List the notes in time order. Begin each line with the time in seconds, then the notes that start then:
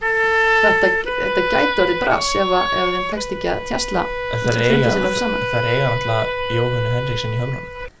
0.00 A4
1.05 B4
2.10 C#5
3.16 B4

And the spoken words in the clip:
þetta, þetta gæti orðið bras ef, að, ef þeim tekst ekki að tjastla En það er eiga, náttúrulega Jóhannu Henriksen í höfnunum